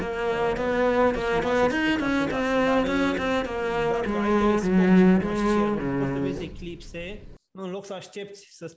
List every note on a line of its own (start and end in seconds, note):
0.00 0.56 A#3
0.56 1.14 B3
1.14 1.42 A#3
1.42 1.70 B3
1.70 1.99 D#4
1.99 2.29 C#4
2.31 2.86 C4
2.86 3.16 C#4
3.17 3.45 C4
3.45 4.03 A#3
4.05 4.62 G#3
4.62 5.20 F#3
5.21 5.77 G#3
5.77 6.36 C#3